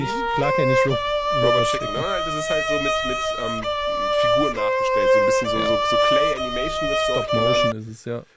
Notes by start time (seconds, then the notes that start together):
0.00 A#4
0.42 C5
0.89 D5
1.79 D#5
3.63 D5
4.55 C5
5.44 D5
6.36 D#5
7.28 D5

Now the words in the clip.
ich, klar kenn ich Ro Robert, Robot Chicken, ne? Das ist halt so mit, mit ähm, Figuren nachgestellt, so ein bisschen so, Ja. so, so Clay Animation wird es, glaube ich, Stop Motion ist es, ja.